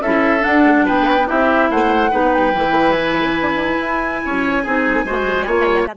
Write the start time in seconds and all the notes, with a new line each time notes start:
0.00 C#4 E4 A4 E5
0.39 D4 F#5
0.45 D4
0.85 B3 B4 G5
1.26 C4 E4 G4 E5
1.69 A3 C5 F#5
2.10 B3 D#4 B4
2.34 G5
2.53 E3 E4
2.92 G#5
3.80 E4
4.25 C#4 C#5
4.63 C4 D#4 G#4
5.04 G#3 F#4 C5
5.46 A#3 F4 C#5